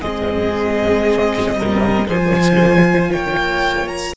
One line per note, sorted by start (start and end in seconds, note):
0.00 1.54 G#3
0.00 2.09 C4
0.00 1.55 G#4
0.00 2.08 D#5
1.54 2.06 G3
1.54 2.07 A#4
2.07 3.12 F3
2.07 4.14 F4
2.07 3.11 C5
2.07 3.12 G#5
3.11 4.14 A#3
3.11 4.14 C#5
3.11 3.87 G5
3.87 4.13 A#5